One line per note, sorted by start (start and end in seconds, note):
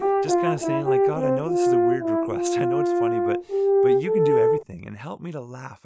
0.00 0.28 G4
0.28 0.56 F4
0.61 0.84 E4
0.84 1.13 G4
1.14 1.42 C4
1.45 1.99 F4
1.99 2.27 E4
2.27 3.42 F4
3.49 4.03 G4
4.03 4.60 A4